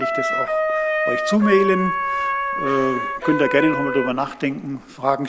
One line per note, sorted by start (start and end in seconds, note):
0.00 0.46 E5
0.46 1.38 D#5
1.40 3.21 C#5
3.21 4.14 B4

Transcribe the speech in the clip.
ich das auch euch zumailen. Äh, könnt ihr gerne nochmal darüber nachdenken, Fragen